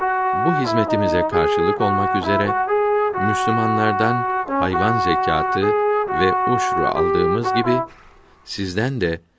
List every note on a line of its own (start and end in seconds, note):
0.00 0.65 F#4
0.65 0.87 E4
0.87 1.31 D#4
1.31 1.77 G#4
1.79 2.22 F#4
2.22 2.45 E4
2.46 2.67 F#4
2.67 3.12 G#4
3.13 4.47 F#4
4.47 4.70 C#4
4.72 5.61 F#4
5.61 6.07 G#4
6.07 6.95 F#4
6.95 7.40 G4
7.44 7.64 F#4
7.64 7.87 E4